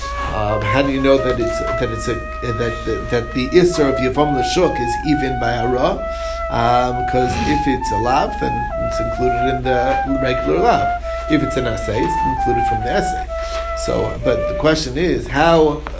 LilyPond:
\new Staff \with { instrumentName = "flute" } { \time 4/4 \tempo 4 = 131 cis''4 c''4 cis''8 dis''8 e''4 | dis''1 | e''4 fis''4 gis''4 fis''4~ | fis''4 e''2 fis''4 |
gis''4 a''8 gis''16 a''16 gis''4 e''4 | f''4 g''4 e''4 f''4 | e''2 a''4 g''4 | fis''4 e''2 d''4 | }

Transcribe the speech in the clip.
Um, how do you know that it's that it's a that that the isser of yavam l'shuk is even by hara? Um, because if it's a lav, then it's included in the regular lav. If it's an essay, it's included from the essay. So, but the question is how